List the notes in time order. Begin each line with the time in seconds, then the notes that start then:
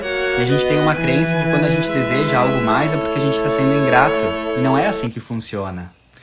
0.00 A#3 F#4 C#5 F#5
0.47 B3 B4 D#5
0.93 E3 E4 G#5
1.85 G#3 E5
2.79 A3 A4 C#5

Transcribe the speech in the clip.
E a gente tem uma crença que quando a gente deseja algo mais é porque a gente está sendo ingrato. E não é assim que funciona.